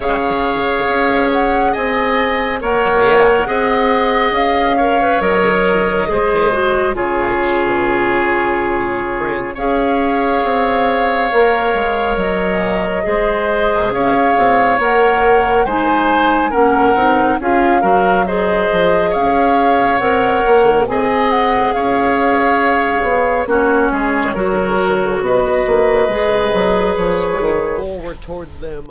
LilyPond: <<
  \new Staff \with { instrumentName = "flute" } { \time 4/4 \tempo 4 = 69 f''4. fis''8 gis''4 fis''4~ | fis''4 f''4 dis''2 | cis''2. f''4~ | f''2 dis''2 |
f''4 fis''4 gis''4 fis''4 | f''4 dis''4 f''4 fis''4 | gis''8 fis''8 f''2 cis''4~ | cis''4 dis''2 cis''4 | }
  \new Staff \with { instrumentName = "oboe" } { \time 4/4 cis''2 dis''4 cis''4 | dis''4. cis''4. c''4 | gis'2. cis''4~ | cis''2. c''4 |
cis''2 c''4 ais'4 | gis'8 ais'8 c''4 cis''2 | dis''4 cis''2 fis'8 gis'8 | ais'4 b'2. | }
  \new Staff \with { instrumentName = "clarinet" } { \time 4/4 gis'2. ais'4 | gis'4. ais'16 b'16 ais'4 gis'8 fis'8 | f'2. gis'4~ | gis'4 ais'2 gis'4~ |
gis'4 ais'4 dis'4 cis'8 dis'8 | f'8 fis'8 gis'2 ais'4 | gis'2. cis'4 | fis'2 gis'2 | }
  \new Staff \with { instrumentName = "bassoon" } { \time 4/4 cis4 cis'4 c'4 ais4 | c'4 cis'4 fis4 gis4 | cis2. cis'4 | c'4 ais8 gis8 fis4 gis4 |
cis'8 c'8 ais4 gis4 ais8 c'8 | cis'8 fis4 f8 cis'4 c'8 ais8 | c'4 cis'4. b8 ais8 gis8 | fis4 b8 ais8 gis8 fis8 f8 dis8 | }
>>